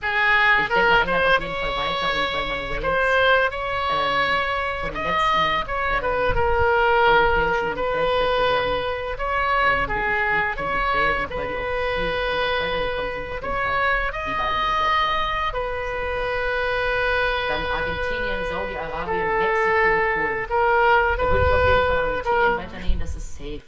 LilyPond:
\new Staff \with { instrumentName = "oboe" } { \time 4/4 \tempo 4 = 85 gis'4 ais'8 c''8 cis''2 | c''4 cis''2 dis''4 | cis''8 b'8 ais'2 b'4~ | b'4 cis''4 gis'4 cis''4 |
b'2. cis''4 | dis''2 b'2~ | b'2. a'4~ | a'4 ais'4 b'4. ais'8 | }